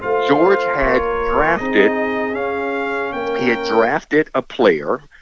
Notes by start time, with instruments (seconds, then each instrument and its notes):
0.00 tuba A3, trombone F4, horn C5, trumpet F5
0.79 tuba A#3, horn A#4, trumpet C#5
1.56 tuba C4, trombone D#4, horn G#4, trumpet D#5
2.33 trombone C#4, tuba C#4, trumpet F5
3.12 tuba A#3, horn A#4, trumpet G5